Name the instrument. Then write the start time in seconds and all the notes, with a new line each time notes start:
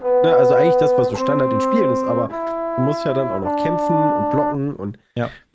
trombone
0.00 B3
1.16 C4
2.29 E4
3.42 D4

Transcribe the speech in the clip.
ne, also eigentlich das, was so Standard in Spielen ist, aber du musst ja dann auch noch kämpfen und blocken und Ja.